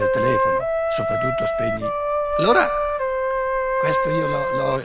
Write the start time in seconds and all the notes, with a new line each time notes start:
0.00 C5
0.59 E5
1.80 D5
2.99 C5